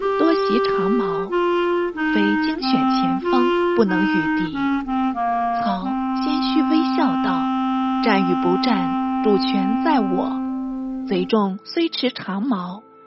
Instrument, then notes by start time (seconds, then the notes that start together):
clarinet
0.00 G4
1.28 F4
1.93 D#4
2.59 C4
3.21 F4
3.85 D#4
4.50 C#4
4.84 C4
5.13 A#3
5.81 C4